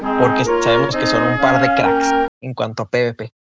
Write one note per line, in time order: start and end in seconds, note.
0.00 0.43 G#3
0.00 0.45 C4
0.00 0.45 D#4
0.00 0.47 G#4
0.43 0.88 A#3
0.43 0.90 F4
0.43 0.91 A#4
0.43 0.91 C#5
0.91 1.36 C4
0.91 1.36 D#4
0.91 1.83 G#4
0.91 1.37 D#5
1.36 1.81 C#4
1.36 2.28 C#4
1.36 1.82 F5
1.82 2.28 A#3
1.82 2.28 A#4
1.82 2.27 G5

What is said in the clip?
porque sabemos que son un par de cracks en cuanto a PvP